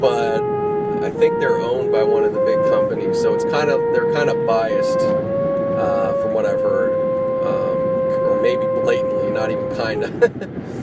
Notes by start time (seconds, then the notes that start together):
0.00 G#4
1.15 A#4
1.74 G#4
2.32 C5
2.93 A#4
4.66 C5
5.22 C#5
6.40 C5
9.91 G#4